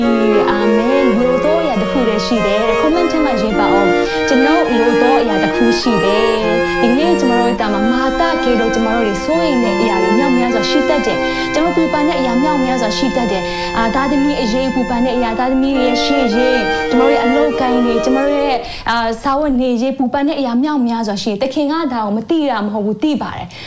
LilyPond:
<<
  \new Staff \with { instrumentName = "violin" } { \time 4/4 \tempo 4 = 103 cis''2. dis''4~ | dis''2 f''4 g''4 | gis''4 g''8 gis''8 ais''4 gis''4 | ais''4 g''2. |
a''2 g''2 | a''1~ | a''2. f''4 | g''4 f''4 dis''2 | }
  \new Staff \with { instrumentName = "viola" } { \time 4/4 gis'4 ais'8 c''8 cis''2 | c''8 cis''8 c''4 ais'2~ | ais'2 dis''8 cis''8 c''4 | ais'4 c''2.~ |
c''1~ | c''1~ | c''2. ais'4~ | ais'1 | }
  \new Staff \with { instrumentName = "viola" } { \time 4/4 f'4. fis'8 gis'4 ais'4 | gis'2 f'4 dis'4 | d'4 dis'8 f'8 g'4 f'4~ | f'4 e'2. |
f'2. e'4 | f'1~ | f'1 | dis'4. d'8 g'2 | }
  \new Staff \with { instrumentName = "bassoon" } { \time 4/4 cis'8 c'8 ais4 f4 fis4 | gis8 ais8 c'4 d'4 dis'4 | ais4 dis'4 dis4 f4 | g4 c'2. |
f8 g8 a8 f8 c'4 c4 | f1~ | f2 f'4 d'4 | dis'4 ais4 dis2 | }
>>